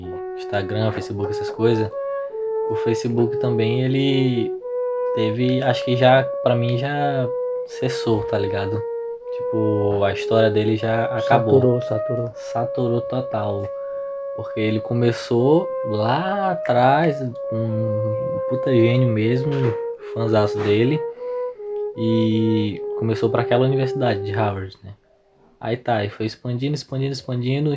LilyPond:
\new Staff \with { instrumentName = "horn" } { \time 4/4 \tempo 4 = 78 fis'4. gis'8 a'8 cis''8 a'4 | gis'4 fis'4 b'4 cis''4~ | cis''4 b'4 ais'2 | b'4 gis'4 cis''4 dis''4 |
cis''1 | c''4 dis''4. cis''8 c''4~ | c''4 ais'4 gis'4 ais'8 b'8 | gis'8 b'8 ais'8 gis'8 g'2 | }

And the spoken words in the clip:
Instagram, Facebook, essas coisas. O Facebook também, ele teve, acho que já, pra mim, já cessou, tá ligado? Tipo, a história dele já acabou Saturou, saturou. saturou total. Porque ele começou lá atrás com um puta gênio mesmo, fãzaço dele. E começou para aquela universidade de Harvard, né? Aí tá, e foi expandindo, expandindo, expandindo.